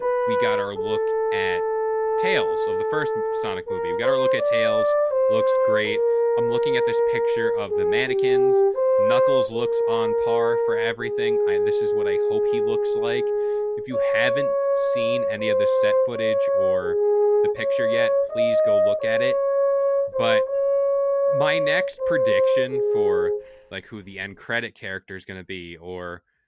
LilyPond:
\new Staff \with { instrumentName = "horn" } { \time 4/4 \tempo 4 = 82 b'4 a'2.~ | a'4 ais'8 c''8 d''4 c''4 | ais'2~ ais'8 gis'8 g'4 | c''4 ais'2 gis'4~ |
gis'2. cis''4~ | cis''4 c''4 cis''4 gis'4 | cis''4 dis''4 cis''4. c''8 | cis''2 c''4 gis'4 | }